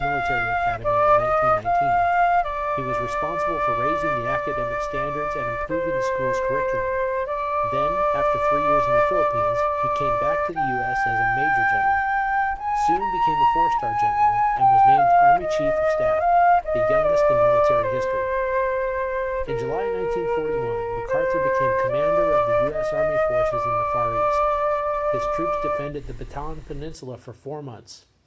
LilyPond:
\new Staff \with { instrumentName = "flute" } { \time 4/4 \tempo 4 = 74 f''4 d''8 dis''8 f''4 d''4~ | d''2. c''4~ | c''4 d''2.~ | d''4 g''2~ g''8 gis''8 |
ais''4 gis''4 g''8 f''8 dis''4 | f''8 dis''8 d''4 c''2 | ais'2 c''4 d''4 | dis''4 d''2. | }